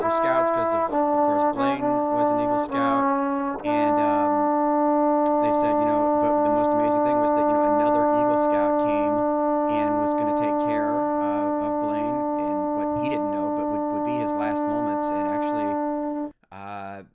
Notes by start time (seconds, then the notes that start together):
0.00 E4
0.90 D4
1.55 C#4
1.77 D4
2.68 C#4
3.60 D4